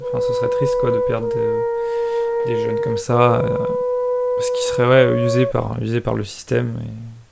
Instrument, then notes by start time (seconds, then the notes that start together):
horn
0.00 B4
1.19 A#4
3.07 B4
4.92 C#5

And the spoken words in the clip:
ce serait triste quoi, de perdre des jeunes comme ça, parce qu'ils seraient ouais, usés, par, usés par le système